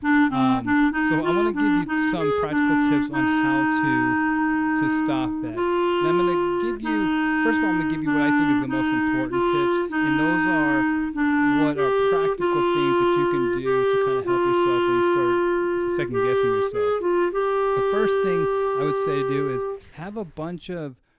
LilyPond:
\new Staff \with { instrumentName = "clarinet" } { \time 4/4 \tempo 4 = 97 d'8 c'8 d'8 dis'8 f'8 d'8 dis'8 gis'8 | d'4 dis'2.~ | dis'4 f'2 dis'4~ | dis'4 d'4 dis'4 f'4 |
dis'2 d'4 g'4 | f'2 g'4 f'4~ | f'2 g'4 gis'8 f'8 | g'1 | }